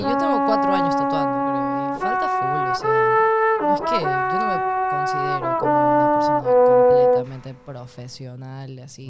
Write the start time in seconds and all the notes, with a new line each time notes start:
0.00 C#4
2.00 F#4
2.82 A4
3.59 D4
3.81 E4
4.03 F#4
5.41 E4
5.63 D4
6.43 B3